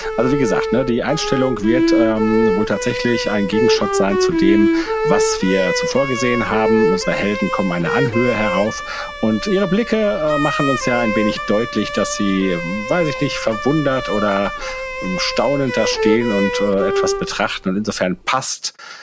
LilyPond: \new Staff \with { instrumentName = "viola" } { \time 4/4 \tempo 4 = 111 a'2 gis'4 e'4 | a'4 b'4. a'8 g'8 fis'8 | e'4 a'4 b'4 cis''4 | a'4 c''4. ais'8 c''4 |
d''2. dis''4 | c''4 d''2 c''4~ | c''4 d''2 c''4~ | c''4 b'8 a'8 b'4 g'4 | }